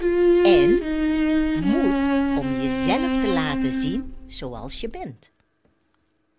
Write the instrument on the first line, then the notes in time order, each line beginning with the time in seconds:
viola
0.00 F4
0.81 D#4
1.61 C#4
2.41 C4